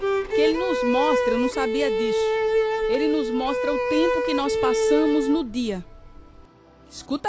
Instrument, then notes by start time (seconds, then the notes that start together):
violin
0.00 G4
0.30 A4
0.53 B4
1.53 A4
3.45 B4
4.44 A4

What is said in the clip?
que ele nos mostra, eu não sabia disso. Ele nos mostra o tempo que nós passamos no dia. Escuta